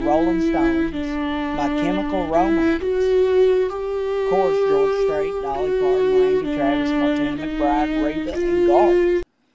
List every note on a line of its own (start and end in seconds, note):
0.00 0.92 E4
0.92 2.31 D4
2.33 2.79 E4
2.80 3.69 F#4
3.69 5.54 G4
5.55 6.43 F#4
6.43 7.36 D4
7.37 8.29 D#4
8.34 9.23 F4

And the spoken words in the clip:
Rolling Stones, My Chemical Romance, Of course, George Strait, Dolly Parton, Randy Travis, Martina McBride, Reba, and Garth,